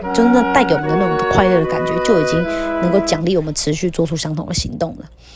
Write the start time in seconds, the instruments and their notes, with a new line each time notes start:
0.00 bassoon F#3, clarinet C#4, oboe A#4, flute F#5
0.82 bassoon A#3, clarinet F#4, oboe C#5
1.61 bassoon B3, oboe B4, flute D#5
2.40 bassoon G#3, clarinet E4, flute E5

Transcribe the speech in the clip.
就是那带给我们的那种快乐的感觉，就已经能够奖励我们持续做出相同的行动了。